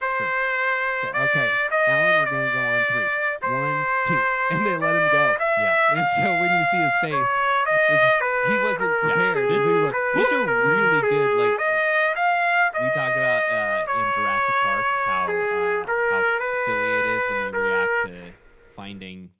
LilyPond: \new Staff \with { instrumentName = "trumpet" } { \time 4/4 \tempo 4 = 106 c''2 d''4 dis''4 | d''2 c''2~ | c''8 d''4 e''4 f''4.~ | f''8 cis''4 dis''4 b'4 ais'8~ |
ais'8 gis'4 b'4 ais'4 gis'8~ | gis'8 dis''4 f''4 dis''4.~ | dis''8 cis''2~ cis''8 gis'4 | ais'4 b'2 ais'4 | }